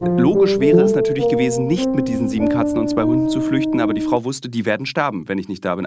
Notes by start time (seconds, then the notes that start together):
0.01 F3
0.33 G3
0.59 A3
1.18 A#3
1.77 C4
2.39 D4
2.96 D#4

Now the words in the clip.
Logisch wäre ja. es natürlich gewesen, nicht mit diesen sieben Katzen und zwei Hunden zu flüchten, aber die Frau wusste, die werden sterben, wenn ich nicht da bin.